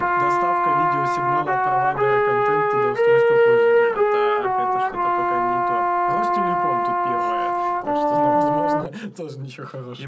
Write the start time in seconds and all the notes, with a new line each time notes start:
0.00 F4
1.46 F#4
1.97 G#4
2.95 A#4
3.96 G#4
4.43 F#4
4.92 F4
7.84 D4